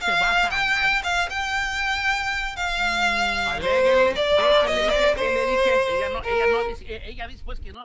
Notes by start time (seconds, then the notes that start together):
0.00 F5
0.50 G5
1.03 F5
1.29 G5
2.56 F5
3.61 C5
4.15 D5
4.67 D#5
4.89 D5
5.16 C5
6.23 A#4